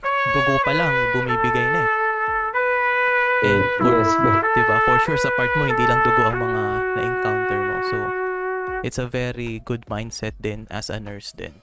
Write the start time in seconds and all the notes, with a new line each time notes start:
0.03 C#5
0.63 B4
1.28 A4
2.53 B4
3.80 E4
4.42 A4
5.06 B4
5.69 A4
6.33 F#4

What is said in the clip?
dugo pa lang bumibigay na eh. And for, yes. 'di ba? For sure sa part mo hindi lang dugo ang mga na-encounter mo. So it's a very good mindset din as a nurse din.